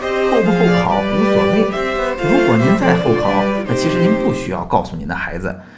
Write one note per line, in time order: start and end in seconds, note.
0.00 0.42 C4
0.00 0.43 G4
0.00 0.65 C5
0.00 0.43 D#5
0.42 0.85 F3
0.42 0.87 G#4
0.42 0.88 F5
0.66 0.88 D5
0.86 1.72 G3
0.86 2.17 G4
0.86 1.73 B4
0.86 1.71 D5
1.71 1.96 C4
1.71 3.21 C5
1.71 2.14 E5
1.96 2.17 B3
2.17 2.59 A3
2.17 2.58 F4
2.17 2.58 F5
2.58 2.79 G3
2.58 2.79 G4
2.58 2.80 E5
2.79 3.01 F3
2.79 3.02 A4
2.79 3.65 D5
3.02 3.23 D3
3.02 3.25 F4
3.21 3.66 G3
3.21 3.44 D4
3.21 3.64 B4
3.44 3.55 G4
3.57 3.64 F4
3.64 4.52 C3
3.64 4.50 D#4
3.64 4.51 G4
3.64 4.50 C5